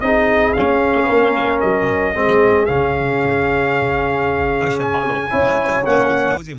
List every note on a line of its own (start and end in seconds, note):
0.00 0.55 C4
0.00 0.55 D#4
0.00 1.07 G#4
0.00 0.53 D#5
0.53 1.08 C#4
0.53 2.14 C#4
0.53 1.59 F5
1.07 1.62 A#3
1.07 2.13 A#4
1.60 2.15 F#3
1.60 2.65 D#5
2.13 2.68 G#3
2.13 2.67 C4
2.13 5.31 G#4
2.65 5.33 C#3
2.65 5.30 C#4
2.65 4.78 F5
4.78 5.85 G#5
5.30 5.86 C#4
5.30 5.83 E4
5.30 6.37 C#5
5.85 6.37 A#3
5.85 6.37 C#4
5.85 6.37 F#5